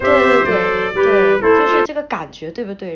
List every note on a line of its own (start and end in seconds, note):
0.00 0.45 C4
0.00 0.47 G4
0.00 0.92 C5
0.00 0.45 E5
0.45 0.93 F#3
0.45 0.94 A4
0.45 1.39 D5
0.93 1.40 G3
0.93 1.40 G4
0.93 1.41 B4
1.40 1.86 A3
1.40 1.63 E4
1.40 1.86 A4
1.40 1.86 C5
1.66 1.86 F4